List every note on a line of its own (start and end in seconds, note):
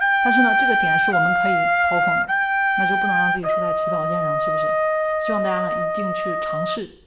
0.00 1.12 G5
1.12 2.25 F5
2.27 3.40 G5
3.43 6.81 D#5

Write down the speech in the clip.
但是呢，这个点是我们可以操控的，那就不能让自己输在起跑线上，是不是？希望大家呢一定去尝试